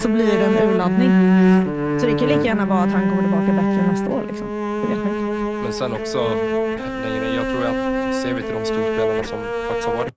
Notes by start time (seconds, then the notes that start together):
0.00 A3
0.84 F#3
1.65 D3
2.47 G3
4.09 G#3
5.96 A3
6.78 C4
8.41 A3
9.24 A#3